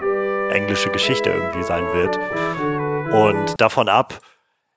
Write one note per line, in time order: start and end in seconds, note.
0.00 1.00 G3
0.00 1.01 G4
0.00 1.53 B4
0.00 1.02 D5
1.00 1.51 G#3
1.00 2.02 E4
1.00 1.52 E5
1.52 1.78 A3
1.52 2.28 A4
1.52 2.03 C#5
1.78 2.03 C#4
2.03 2.29 F#3
2.03 2.29 D4
2.03 2.53 D5
2.28 2.56 E3
2.28 2.56 E4
2.28 2.53 G#4
2.53 3.04 D3
2.53 3.04 F#4
2.53 3.05 A4
2.53 2.78 C#5
2.78 3.54 B4
3.04 3.55 E3
3.04 3.30 E4
3.04 3.56 G#4
3.32 3.56 D4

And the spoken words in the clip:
englische Geschichte irgendwie sein wird. Und davon ab,